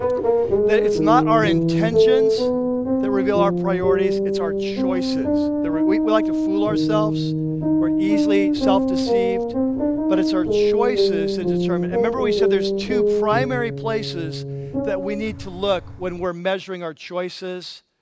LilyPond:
\new Staff \with { instrumentName = "tuba" } { \time 4/4 \tempo 4 = 126 b8 ais8 gis4 dis4 e4 | a4 b4 c'4 f4 | g2 c'4 d'4 | dis'2 dis2 |
dis'4 d'4 c'4 ais4 | c'8 d'8 dis'4 gis4 g4 | f4 ais8 gis8 g4 gis4 | cis2. cis'4 | }